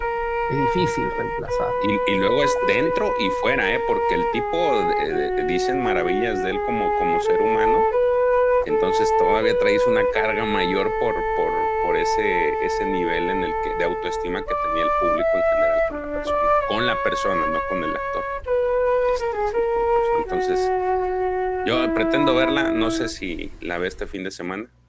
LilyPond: \new Staff \with { instrumentName = "flute" } { \time 4/4 \tempo 4 = 83 ais'2 b'2~ | b'4 ais'4 gis'4 fis'4~ | fis'4 gis'4 a'4 b'4 | a'4 b'4 a'2~ |
a'1 | d''4 e''4 d'8 d''8 cis''4~ | cis''4. b'4 ais'16 gis'16 ais'4 | fis'2 e'2 | }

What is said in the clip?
es difícil reemplazar. Y, y luego es dentro y fuera, ¿eh? porque el tipo eh, dicen maravillas de él como, como ser humano. Entonces todavía traes una carga mayor por, por, por ese, ese nivel en el que, de autoestima que tenía el público en general con la persona. Con la persona, no con el actor. Este, sino como persona. Entonces, yo pretendo verla, no sé si la ve este fin de semana,